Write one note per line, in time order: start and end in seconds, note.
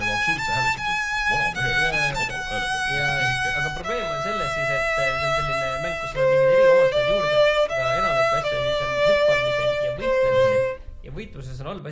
0.00 0.38 G#5
0.38 0.77 A5
0.77 1.54 G#5
1.55 1.92 F#5
1.92 2.11 G#5
2.14 2.29 A5
2.29 3.83 F#5
3.84 6.14 E5
6.15 6.91 C5
6.91 7.68 D5
7.69 8.43 E5
8.43 9.97 D5
10.00 10.77 C5